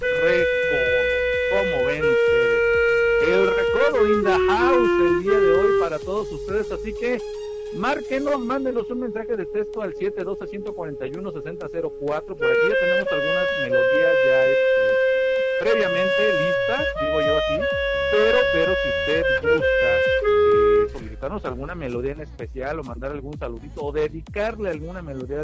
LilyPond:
\new Staff \with { instrumentName = "clarinet" } { \time 4/4 \tempo 4 = 92 b'2. ais'4~ | ais'2 gis'8 fis'8 f'4 | g'4 gis'2.~ | gis'1~ |
gis'2. ais'8 c''8 | cis''4 c''2. | cis''2 dis''4 cis''4~ | cis''4. c''16 ais'16 c''4 gis'4 | }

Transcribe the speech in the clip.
Recodo. Como ven ustedes? El Recodo in the house el día de hoy para todos ustedes, así que márquenos, mándenos un mensaje de texto al 712-141-6004. Por aquí ya tenemos algunas melodías ya este, previamente listas, digo yo así, pero, pero si usted gusta eh, solicitarnos alguna melodía en especial o mandar algún saludito o dedicarle alguna melodía a